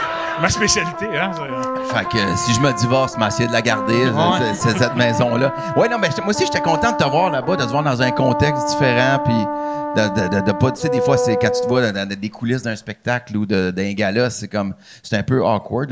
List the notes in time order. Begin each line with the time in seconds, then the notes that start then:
0.00 E4
0.52 F4
0.93 E4
1.47 C4
2.04 F4
3.11 E4
3.66 C4
4.16 D4
4.60 F4
4.74 E4
4.97 D4
5.26 E4
6.32 D4
7.45 C#4
7.97 D4
10.78 B3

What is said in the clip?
ma spécialité, hein, c'est... Fait que euh, si je me divorce, m'essayer de la garder, Ouais. c'est, cette maison-là. Ouais, non, mais moi aussi, j'étais content de te voir là-bas, de te voir dans un contexte différent, puis de, de, de, de pas, tu sais, des fois, c'est quand tu te vois dans, dans des coulisses d'un spectacle ou d'un gala, c'est comme, c'est un peu awkward.